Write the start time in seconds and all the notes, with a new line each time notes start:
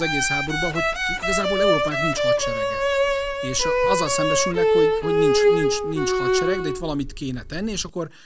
0.00 G5
0.49 F#5
0.75 E5
0.95 F#5
1.22 E5
1.43 D5
1.91 E5
2.16 D5
2.40 C#5
3.58 B4
4.05 C#5
4.54 A4
5.01 G#4
5.94 F#4